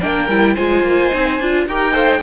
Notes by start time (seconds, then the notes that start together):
0.00 A#3 D4 A#4 G5
0.28 G3 E4
0.54 G#3 F4 C5 G#5
0.83 A#3
1.12 C4 D#4
1.39 D4 F4
1.67 D#4 G4 A#4 G5
1.92 A4 C5